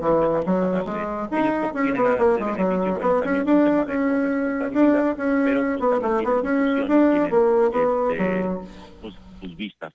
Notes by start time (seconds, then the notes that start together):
0.00 E3
0.45 F#3
0.85 G#3
1.31 D#4
1.74 C#4
1.95 B3
2.18 A#3
2.39 G#3
2.57 F#3
3.01 B3
3.24 C#4
3.45 D4
3.86 C#4
4.73 D4
5.17 C#4
5.79 B3
6.02 A3
6.23 B3
6.42 C#4
6.88 D4
7.30 A#3
7.71 B3
8.17 F#3